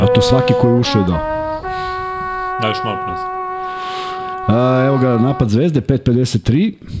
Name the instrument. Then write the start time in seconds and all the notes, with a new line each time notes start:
trombone
0.00 B3
0.82 C#4
1.10 D#4
1.62 F#4